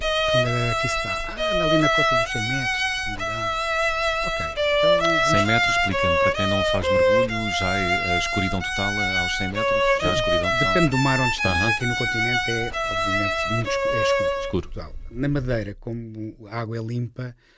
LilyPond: \new Staff \with { instrumentName = "violin" } { \time 4/4 \tempo 4 = 132 dis''4 e''2 dis''4 | e''4 fis''2 e''4~ | e''2 d''4 e''4 | f''4 cis''4 dis''4 c''4 |
f''2. fis''4~ | fis''4 cis''4 dis''4 e''4 | a''4 gis''4 fis''2 | e''2 cis''2 | }